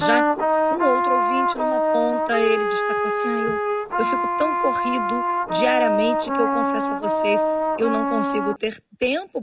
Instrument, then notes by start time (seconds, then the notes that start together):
trombone
0.00 D4
0.40 D#4
0.79 F4
1.57 D#4
2.31 G#4
3.91 F4
5.48 D#4
6.26 C#4
7.01 D#4
7.80 C#4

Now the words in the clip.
Já um outro ouvinte numa ponta, ele destacou assim: ah, eu, eu fico tão corrido diariamente que eu confesso a vocês, eu não consigo ter tempo